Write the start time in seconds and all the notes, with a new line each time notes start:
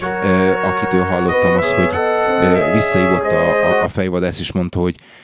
0.00 F#3 F#4 A#4 C#5
1.27 B3 B4 D#5
1.58 G#4 C#5 E5
1.92 A4 D#5 F#5
2.26 C4
2.55 C#4 G#4 E5
2.91 C#5
3.21 G#3 C5 D#5
3.69 F#4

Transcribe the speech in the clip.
uh, akitől hallottam azt, hogy uh, visszaívott a, a, a fejvadász, és mondta, hogy